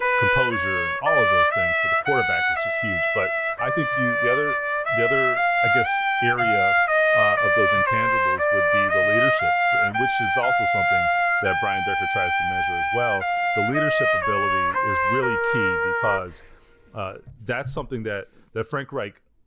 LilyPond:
\new Staff \with { instrumentName = "trumpet" } { \time 4/4 \tempo 4 = 118 b'4 cis''4 d''4 e''4 | fis''4 e''2 d''4~ | d''4. e''4 f''4 g''8~ | g''8 f''4 dis''4 d''4 c''8~ |
c''8 d''4 dis''4 f''4 g''8~ | g''8 f''2 g''4.~ | g''2 f''4 dis''4 | cis''4 c''4 ais'2 | }